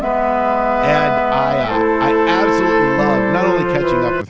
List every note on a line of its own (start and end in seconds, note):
0.00 1.69 G#3
0.00 1.69 B3
0.00 1.66 B4
0.00 1.69 E5
1.66 2.96 A3
1.66 3.39 E4
1.66 3.77 A4
1.66 4.21 C5
2.96 3.38 G3
3.38 3.80 F3
3.38 4.21 F4
3.80 4.21 E3
3.80 4.21 B4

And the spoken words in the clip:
And I uh, I absolutely love not only catching up with